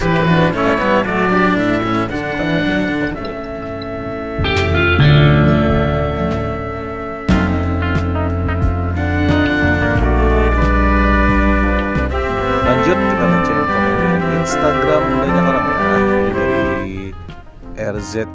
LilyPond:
<<
  \new Staff \with { instrumentName = "oboe" } { \time 4/4 \tempo 4 = 114 b'4 cis''4 d''4 e''4 | fis''2 e''2~ | e''1~ | e''1~ |
e''4 fis''2 d''4~ | d''2. e''4~ | e''4 d''2 e''4~ | e''4 d''2 c''4 | }
  \new Staff \with { instrumentName = "trumpet" } { \time 4/4 g'8 fis'8 e'4 fis'8 g'8 a'4~ | a'1~ | a'1~ | a'1~ |
a'2. fis'4 | b'2. g'4 | a'2 g'4. f'8 | g'8 e'8 a'4 g'2 | }
  \new Staff \with { instrumentName = "cello" } { \time 4/4 e'8 d'8 cis'8 b8 a8 d'4 cis'8 | d'2 cis'2~ | cis'1~ | cis'1~ |
cis'4 d'2 a4 | d'2. c'4~ | c'2 b4 c'4~ | c'2 b4 e'4 | }
  \new Staff \with { instrumentName = "cello" } { \time 4/4 e4 a8 g8 fis4 a,4 | d8 e8 fis8 d8 a2~ | a1~ | a1~ |
a4 d2. | g2. c'8 b8 | a8 g8 f8 d8 g8 f8 e8 d8 | c4 f8 d8 g4 c4 | }
>>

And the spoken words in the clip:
sih kayak dari ad sebentar ini ada nelfon gue loh Lanjut kita bacain komen dari Instagram banyak orang ya. Ini dari RZ